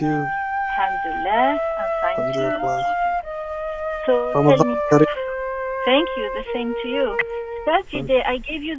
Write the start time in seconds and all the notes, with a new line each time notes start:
0.00 G5
1.29 E5
2.57 F5
3.22 D#5
4.49 D5
5.15 C5
6.45 A#4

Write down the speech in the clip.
you? Alhamdulillah. I'm fine too. Alhamdulillah. So tell me, Kareem. thank you. The same to you. I gave you